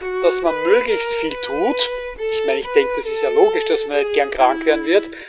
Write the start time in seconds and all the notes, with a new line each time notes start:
0.01 F#4
0.45 B4
0.87 A#4
1.28 B4
2.18 A4
2.63 B4
3.03 A4
3.90 G#4
4.38 E4